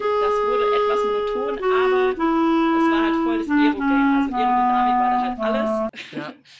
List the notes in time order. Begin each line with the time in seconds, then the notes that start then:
0.00 G#4
1.59 F#4
2.16 E4
3.46 D4
3.76 C#4
4.29 B3
5.36 A3